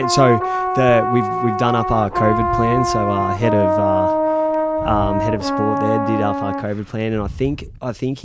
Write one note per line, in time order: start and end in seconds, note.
0.00 0.40 F4
0.40 2.09 F#4
2.13 3.40 F4
3.40 5.39 D#4
5.39 6.66 C#4